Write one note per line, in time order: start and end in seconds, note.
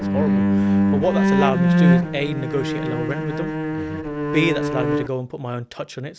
0.00 1.02 G2
1.03 1.52 G3
1.52 2.02 F3
2.02 4.04 D#3
4.04 5.05 D3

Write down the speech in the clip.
It's mm-hmm. horrible. But what that's allowed me to do is A, negotiate a lower rent with them. Mm-hmm. B, that's allowed me to go and put my own touch on it.